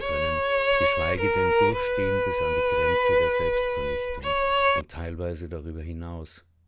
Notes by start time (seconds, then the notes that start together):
0.00 C#5
1.17 A#4
1.72 B4
4.23 C#5